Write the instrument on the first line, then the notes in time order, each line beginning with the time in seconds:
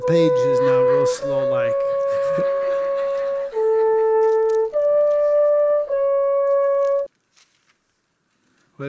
horn
0.00 B4
1.19 C#5
3.52 A4
4.72 D5
5.87 C#5